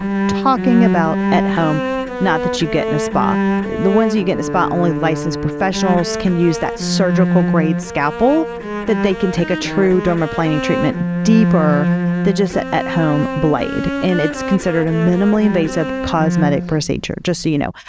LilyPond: \new Staff \with { instrumentName = "cello" } { \time 4/4 \tempo 4 = 115 g4 fis4 g4 c'4 | b4 a4 g4 a4 | d2. g8 a8 | ais4 f2 ais4~ |
ais8 gis8 g8 ais8 dis'8 dis8 gis8 ais8 | c'4 f2. | c'2 cis'4 d'8 c'8 | ais8 a8 ais8 g8 c'4 f4 | }